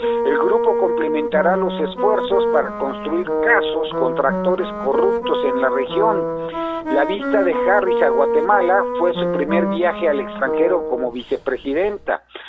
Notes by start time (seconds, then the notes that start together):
0.00 A#3
1.32 F#3
1.95 B3
2.29 A#3
2.62 G#3
3.25 D#3
3.90 E3
4.27 F#3
4.57 G#3
4.90 A#3
5.21 B3
5.88 E3
6.51 E4
6.84 D#4
7.18 C#4
7.50 B3
7.84 A#3
8.48 B3
9.14 F3
9.47 G3
9.78 G#3
10.44 D#3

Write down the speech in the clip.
El grupo complementará los esfuerzos para construir casos contra actores corruptos en la región la vista de Harris a Guatemala fue su primer viaje al extranjero como vicepresidenta,